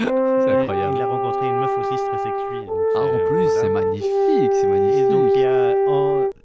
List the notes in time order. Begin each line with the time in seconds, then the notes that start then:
0.03 C4
0.66 G4
2.67 A4
3.99 G4